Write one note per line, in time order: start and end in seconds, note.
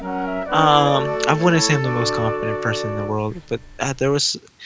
0.00 0.46 F#3
0.00 0.45 C#4
0.00 0.45 A#4
0.00 0.25 F#5
0.25 0.45 E5
0.45 0.91 B3
0.45 0.68 D4
0.45 0.68 F#4
0.45 1.35 D5
0.68 0.91 E4
0.68 0.90 G#4
0.90 1.81 A3
0.90 1.35 F#4
0.90 3.14 A4
1.35 1.80 E4
1.35 1.81 C#5
1.81 3.15 D3
1.81 3.16 F#4
1.81 3.17 D5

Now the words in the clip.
um I wouldn't say I'm the most confident person in the world, but uh, there was,